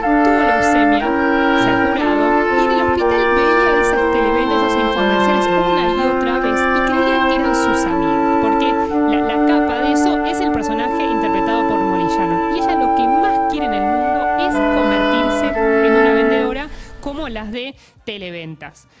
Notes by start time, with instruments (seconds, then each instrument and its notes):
0.00 bassoon D4, clarinet D4, oboe A4, flute F5
0.99 bassoon C#4, clarinet E4, oboe A#4, flute G5
1.95 bassoon D4, clarinet F4, oboe A4, flute A5
2.49 bassoon C4
2.98 bassoon A#3, oboe D5, flute G5
3.95 clarinet E4, oboe C5
4.44 bassoon A3
4.94 bassoon G3, clarinet F4, flute A5
5.48 bassoon F3
5.93 bassoon C4, flute G5
6.42 oboe D5
6.90 clarinet E4, oboe C5
7.42 oboe A#4
7.88 bassoon C#4, oboe A4, flute A5
8.88 clarinet D4, bassoon D4, flute F#5
10.59 bassoon C#4, flute A5
10.87 clarinet E4
12.56 flute G5
13.53 bassoon D4, clarinet D4, flute F#5
14.52 bassoon G#3, oboe B4, flute E5
15.53 bassoon A3, clarinet C#4, oboe A4